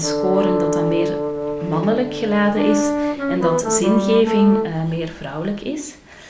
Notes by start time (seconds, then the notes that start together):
0.00 D3
2.54 D4
3.17 C#4
3.40 B3
3.63 A3
3.81 G3
4.23 A3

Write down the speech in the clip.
scoren dat dat meer mannelijk geladen is en dat zingeving uh, meer vrouwelijk is.